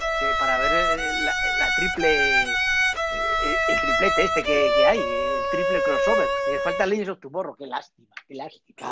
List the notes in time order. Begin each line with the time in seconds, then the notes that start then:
0.00 E5
0.97 F#5
1.99 G5
2.45 F#5
2.95 E5
4.44 D5
4.94 C#5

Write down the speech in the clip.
que para ver eh, la, la triple. Eh, El triplete este que, que hay, el triple crossover. Me falta Legends of Tomorrow, qué lástima, qué lástima.